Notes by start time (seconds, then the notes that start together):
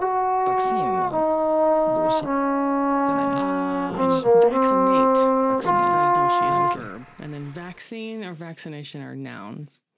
0.00 F#4
1.11 D#4
2.23 C#4
3.96 C4
4.21 A#3
4.50 C4
5.64 F4